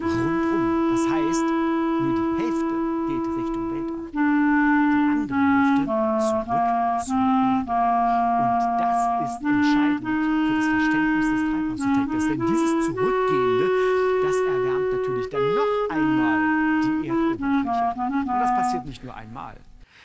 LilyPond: \new Staff \with { instrumentName = "clarinet" } { \time 4/4 \tempo 4 = 102 e'1~ | e'2. d'4~ | d'4 cis'4 a4 ais4 | c'4 ais2. |
d'4 dis'2. | cis'8 dis'8 e'4 fis'2~ | fis'2 gis'4 dis'4~ | dis'4 e'8 cis'8 ais8 b16 cis'16 b4 | }